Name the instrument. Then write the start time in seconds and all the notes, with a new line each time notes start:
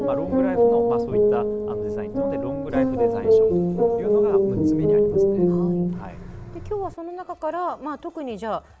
tuba
0.00 C#4
0.31 C4
0.55 A#3
1.10 G#3
2.14 C#4
2.73 C4
2.96 A#3
3.24 A3
3.49 F3
3.77 A#3
4.03 G#3
4.28 G3
4.56 D#3
4.82 G#3
5.13 G3
5.37 F3